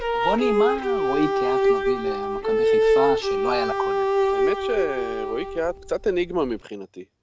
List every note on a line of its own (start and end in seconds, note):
0.00 0.39 A#4
0.39 0.79 G#4
0.82 2.42 G4
2.42 3.22 A4
3.22 5.62 G4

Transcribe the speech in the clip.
רוני, מה רועי קהת מביא למכבי חיפה שלא היה לה קודם? האמת שרועי קהת קצת אניגמה מבחינתי,